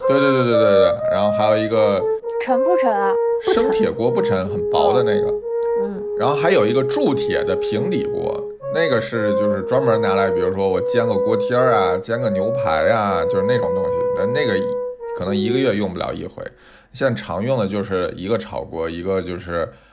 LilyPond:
\new Staff \with { instrumentName = "horn" } { \time 4/4 \tempo 4 = 122 c''4 d''4 dis''4. ais'8 | a'8 ais'8 c''4 ais'4 a'4 | ais'4 gis'2 ais'4 | gis'1~ |
gis'4. cis''4 c''4 ais'8~ | ais'4. b'2 ais'8~ | ais'8 cis''2 b'4.~ | b'2~ b'8 ais'8 fis'4 | }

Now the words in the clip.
对对对对对对。然后还有一个沉不沉啊？生铁锅不沉，很薄的那个。嗯，然后还有一个铸铁的平底锅，那个是就是专门拿来，比如说我煎个锅贴儿啊，煎个牛排啊，就是那种东西。那那个可能一个月用不了一回。现在常用的就是一个炒锅，一个就是